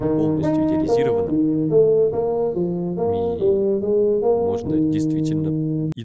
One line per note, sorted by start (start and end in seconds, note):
0.00 0.42 D#3
0.42 0.85 D#4
0.87 1.28 A#3
1.28 1.70 D#3
1.70 2.12 A3
2.12 2.54 A#3
2.54 2.97 F3
2.97 3.39 A#3
3.39 3.81 G3
3.81 4.22 G#3
4.22 4.64 A#3
4.65 5.92 D#3